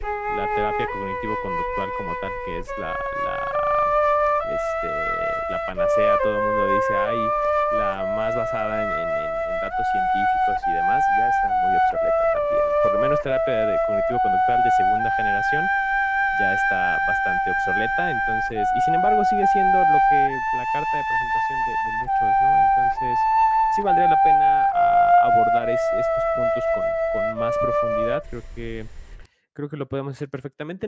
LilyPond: \new Staff \with { instrumentName = "flute" } { \time 4/4 \tempo 4 = 68 gis'4 b'2 cis''4 | d''4 e''4. d''8 c''4 | d''4 e''2 fis''4 | g''4 fis''8 e''8 d''4 e''4 |
fis''4 g''2.~ | g''4 fis''4 g''4 a''4~ | a''4 g''4 a''4 g''4 | f''4 e''2 d''4 | }